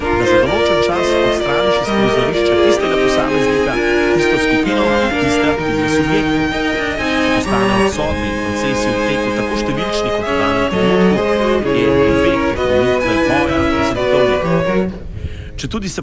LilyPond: <<
  \new Staff \with { instrumentName = "violin" } { \time 4/4 \tempo 4 = 129 ais'8 c''8 d''4 dis''4 d''4 | dis''4 d''4 dis''4 gis''4~ | gis''4 g''4 f''2 | g''2. gis''4 |
ais''4 gis''2.~ | gis''4 dis''4 e''4 dis''4~ | dis''4 cis''2 dis''4 | gis''4 e''4 d''4 cis''4 | }
  \new Staff \with { instrumentName = "violin" } { \time 4/4 f'4 ais'4 c''4 ais'4~ | ais'4. gis'8 g'4 gis'4 | ais'2 c''4 ais'4~ | ais'2 dis''2 |
cis''4 c''2.~ | c''2 cis''2 | c''4 gis'4. ais'8 b'4~ | b'4. ais'8 b'4. ais'8 | }
  \new Staff \with { instrumentName = "viola" } { \time 4/4 d'8 dis'8 f'2. | g'4 f'4 dis'2 | f'4. dis'4 d'16 c'16 d'4 | dis'2 ais'4 dis'4 |
g'4 dis'2.~ | dis'4 gis'2 a'4 | gis'8 fis'8 e'2 fis'4 | e'2 fis'4 g'8 fis'8 | }
  \new Staff \with { instrumentName = "cello" } { \time 4/4 ais2 a4 ais4 | g8 a8 ais4 c'2 | d'4 dis'4 gis4 ais4 | dis2 dis'8 d'8 c'4 |
g4 gis2.~ | gis2 cis'4 fis4 | gis4 cis4 cis'4 b4 | e'8 d'8 cis'4 b4 e8 fis8 | }
>>